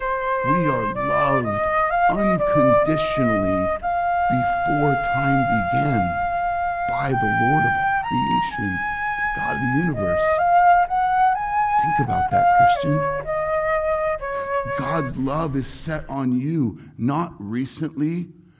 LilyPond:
\new Staff \with { instrumentName = "flute" } { \time 4/4 \tempo 4 = 127 c''2 d''4 dis''4 | f''8 dis''8 d''4 dis''2 | f''1~ | f''2. g''4~ |
g''4 ais''4 gis''2~ | gis''4 dis''4 f''4 fis''4 | gis''4. fis''8 f''4 cis''4 | dis''2 cis''2 | }